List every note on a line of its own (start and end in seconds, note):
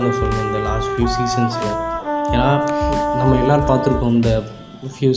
0.00 1.02 G4
1.04 1.51 F#4
1.51 2.02 E4
2.02 4.05 D4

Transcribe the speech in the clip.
நான் சொல்லுவேன். இந்த லாஸ்ட் ஃபியூ சீசன்ஸில் ஏன்னா நம்ம எல்லோரும் பார்த்துருக்கோம் இந்த ஃபியூ